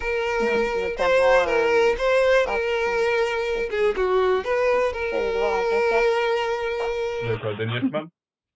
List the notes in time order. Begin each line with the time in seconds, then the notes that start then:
0.00 A#4
0.97 C5
1.46 A#4
1.97 C5
2.46 A#4
3.70 G#4
3.96 F#4
4.44 B4
4.92 A#4